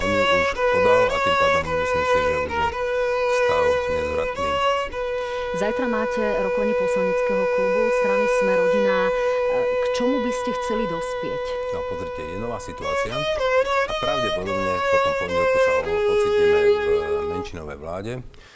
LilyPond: \new Staff \with { instrumentName = "violin" } { \time 4/4 \tempo 4 = 110 cis''4 b'4 cis''4 b'4~ | b'8 ais'8 b'2. | cis''4 b'2.~ | b'1~ |
b'1~ | b'2.~ b'8 cis''8 | dis''8 c''8 cis''8 dis''4 cis''4. | c''4 gis'2. | }